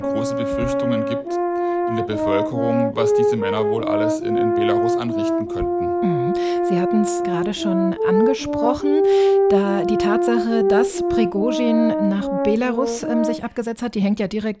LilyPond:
\new Staff \with { instrumentName = "horn" } { \time 4/4 \tempo 4 = 143 cis'2. f'4~ | f'4 dis'4 cis'4 gis'4 | ais'8 gis'8 dis'4 f'2 | e'4 f'2.~ |
f'2 e'4 a'4 | d'4 g'2 f'4~ | f'4 g'4 f'4 dis'4~ | dis'4 cis'4 ais4 dis'4 | }